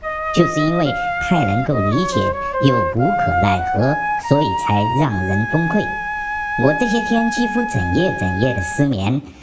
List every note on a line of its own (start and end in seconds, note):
0.01 0.84 D#5
0.84 1.68 F5
1.72 1.91 D#5
1.91 2.12 C#5
2.12 2.33 C5
2.33 2.52 C#5
2.52 2.94 C5
2.98 3.56 F5
3.56 3.77 F#5
3.78 4.21 G#5
4.22 5.07 A#5
5.08 8.88 G#5